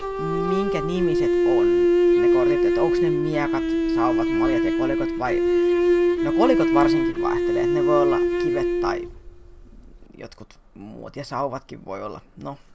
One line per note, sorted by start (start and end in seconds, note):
0.00 0.95 G4
0.95 3.32 F4
3.32 5.23 E4
5.26 6.17 F4
6.17 7.13 E4
7.16 9.06 F4